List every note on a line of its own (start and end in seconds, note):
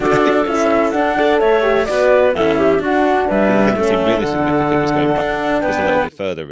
0.00 0.46 D4
0.00 0.45 F#4
0.00 1.17 A4
0.00 0.46 D5
0.46 0.92 C#4
0.46 0.93 E4
0.46 0.90 E5
0.90 1.16 D4
0.90 1.41 D4
0.90 1.37 F#5
1.17 1.62 A4
1.17 1.39 D5
1.39 1.88 A3
1.39 1.86 C#5
1.39 1.85 E5
1.62 1.85 G4
1.85 2.35 B3
1.85 2.34 F#4
1.85 2.35 B4
1.85 2.32 D5
2.34 2.79 C#4
2.34 2.81 E4
2.34 2.58 A4
2.34 2.82 E5
2.58 2.81 G4
2.79 3.25 D4
2.79 3.75 D4
2.79 3.28 F#4
2.79 3.30 F#5
3.28 3.75 G3
3.28 3.74 B4
3.28 4.20 E5
3.75 4.22 A3
3.75 4.20 C#4
3.75 5.61 A4
4.20 5.16 D3
4.20 6.08 D4
4.20 5.61 F#5
5.17 5.62 D4
5.61 6.09 B3
5.61 6.08 B4
5.61 6.08 G5